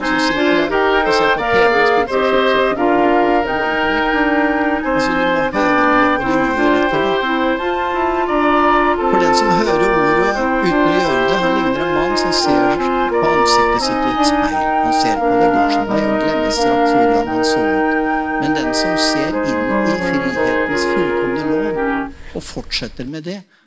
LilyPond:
<<
  \new Staff \with { instrumentName = "flute" } { \time 4/4 \tempo 4 = 87 gis''4 g''4 f''4 dis''4 | f''4 g''2 gis''4 | g''2. a''4 | ais''4 a''4 g''2~ |
g''4 gis''4 g''8 gis''8 ais''4 | gis''4 g''4 f''4 dis''4 | f''4 g''2 dis''4 | c''4 cis''8 c''8 ais'2 | }
  \new Staff \with { instrumentName = "oboe" } { \time 4/4 c''4 ais'8 c''8 d''4 c''4 | ais'2. c''4 | d''4 c''2. | d''4 a'4 d''4 c''4~ |
c''2 ais'8 c''8 d''4 | dis''4 ais'2.~ | ais'2. g'4 | gis'2.~ gis'8 g'8 | }
  \new Staff \with { instrumentName = "clarinet" } { \time 4/4 dis'8 f'8 g'8 a'8 ais'8 gis'8 g'4 | f'4 dis'2. | d'4 e'8 f'8 g'8 e'8 f'4~ | f'2. e'8 f'8 |
g'8 e'8 f'2. | dis'2 d'4 dis'4 | d'4 dis'2.~ | dis'4 cis'8 dis'8 f'4 dis'8 cis'8 | }
  \new Staff \with { instrumentName = "bassoon" } { \time 4/4 c'8 d'8 dis'4 ais4 c'4 | d'4 dis'4 d'4 c'4 | b4 c'8 d'8 e'8 c'8 f'8 e'8 | d'4 c'4 ais4 c'8 d'8 |
e'8 c'8 f'8 dis'8 d'8 c'8 ais4 | c'8 d'8 dis'4 ais8 gis8 g8 gis8 | ais4 dis2. | gis8 g8 f8 dis8 cis4 dis4 | }
>>